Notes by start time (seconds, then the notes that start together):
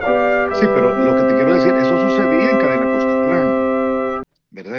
0.00 G4 D5 F5
0.06 B3
0.49 G3 B4 E5
0.95 C4 C5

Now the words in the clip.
Sí, pero lo que te quiero decir, eso sucedía en Cadena Cuscatlán, ¿verdad?